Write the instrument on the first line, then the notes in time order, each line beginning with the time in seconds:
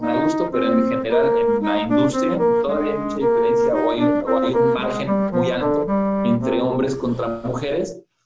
bassoon
0.00 D#4
0.51 C4
1.09 A#3
1.61 D#4
1.88 D4
2.12 C4
2.37 A#3
2.67 G#3
3.20 A#3
3.72 D#4
3.97 D4
4.25 C4
4.52 A#3
4.77 G#3
5.06 G3
5.31 F3
5.59 D3
5.86 G3
6.39 C3